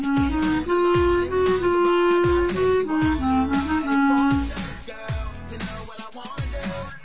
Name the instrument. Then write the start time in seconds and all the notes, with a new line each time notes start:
clarinet
0.00 C#4
0.29 D#4
0.65 F4
1.27 F#4
1.59 F4
2.52 F#4
2.84 D#4
3.18 C4
3.46 C#4
3.64 D#4
3.82 C#4